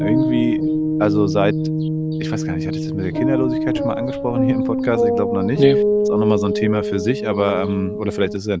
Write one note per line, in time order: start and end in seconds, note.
0.00 0.58 D#4
0.58 3.13 D#3
3.14 3.74 D#4
3.74 4.34 C#4
4.34 4.93 C4
4.93 5.53 A#3
5.54 8.36 G#3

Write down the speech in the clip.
irgendwie, also seit, ich weiß gar nicht, hatte ich das mit der Kinderlosigkeit schon mal angesprochen hier im Podcast? Ich glaube noch nicht. Nee. Ist auch nochmal so ein Thema für sich, aber, ähm, oder vielleicht ist es ein